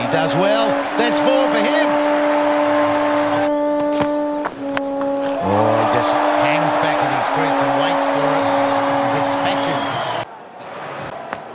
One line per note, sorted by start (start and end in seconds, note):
0.00 0.86 C#4
0.86 4.50 D4
4.50 5.41 C#4
5.45 7.25 D4
7.25 9.97 C#4